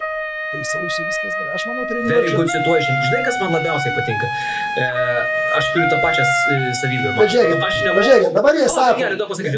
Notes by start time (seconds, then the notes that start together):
0.00 D#5
2.47 F5
3.27 F#5
4.08 G#5
4.94 D#5
5.76 F5
6.57 F#5
7.40 D#5